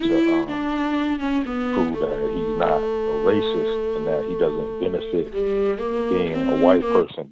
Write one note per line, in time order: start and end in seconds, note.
0.00 0.47 E4
0.47 1.19 D4
1.19 1.43 C#4
1.45 1.93 B3
1.93 5.32 A3
5.32 5.78 G3
5.78 6.26 A#3
6.33 6.81 C4
6.81 7.02 A#3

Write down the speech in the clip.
to um prove that he's not a racist and that he doesn't benefit being a white person